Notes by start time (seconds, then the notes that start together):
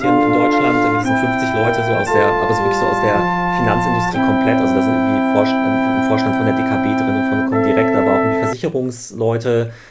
0.00 D4 F4 A4 F5
1.03 C4 E4 C5 G5
1.60 A#3
2.06 A3 F4 A5
2.58 G3
3.12 F3
4.13 C4 E4 G5
7.51 A4 E5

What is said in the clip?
hier in, in, Deutschland, das sind 50 Leute, so aus der, aber so wirklich so aus der Finanzindustrie komplett, also da sind irgendwie Vorstand, ein Vorstand von der DKB drin und von Comdirect, aber auch irgendwie Versicherungsleute